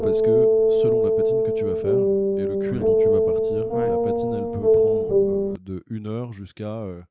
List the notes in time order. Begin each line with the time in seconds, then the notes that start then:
0.00 A3
1.83 G3
2.80 A3
3.70 A#3
4.62 A3
5.09 G3